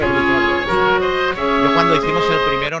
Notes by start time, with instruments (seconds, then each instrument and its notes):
0.00 double bass C#4, clarinet F4, oboe G#4 C#5
0.67 double bass F#3, clarinet F#4, oboe A#4
0.99 oboe C5 D#5
1.34 double bass C#4, clarinet G#4, oboe C#5 E5
2.01 double bass G#3, oboe C5 D#5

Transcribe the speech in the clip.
arbitrarlo casi. ¿eh? Yo cuando hicimos el primero